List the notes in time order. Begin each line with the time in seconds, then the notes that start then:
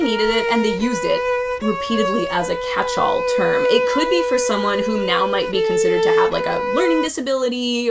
0.00 A#4
0.81 B4
1.60 C#5
2.39 B4
5.53 A4
6.32 B4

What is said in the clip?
needed it and they used it repeatedly as a catch-all term. It could be for someone who now might be considered to have like a learning disability